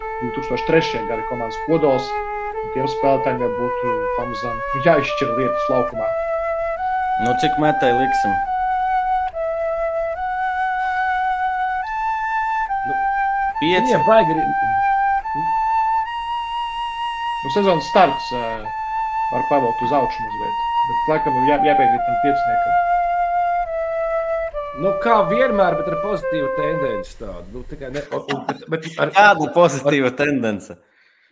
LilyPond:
\new Staff \with { instrumentName = "flute" } { \time 4/4 \tempo 4 = 71 a'2 gis'4 a'4 | b'4 cis''4 d''4 e''4 | fis''4 g''4 fis''4 e''4 | fis''2 a''4 g''4 |
a''4 g''4 a''4 ais''4~ | ais''2 a''2 | ais''4 a''8 g''8 f''2 | e''4 d''2 c''4 | }